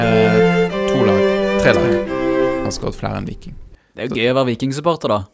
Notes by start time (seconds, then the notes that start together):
0.00 F3 A4 F5
0.69 G3 G4 C5 D5
1.39 B4
1.70 F4
2.04 C3 E4 G4 C5